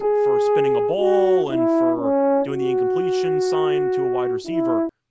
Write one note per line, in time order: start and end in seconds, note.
0.00 0.96 G#4
0.97 1.46 F#4
1.49 1.97 E4
1.97 2.46 C#4
2.47 4.44 F#4
4.44 4.89 E4